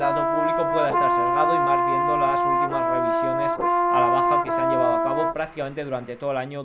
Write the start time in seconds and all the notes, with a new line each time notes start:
0.00 E4
0.92 F4
2.69 E4
3.60 F4
4.46 E4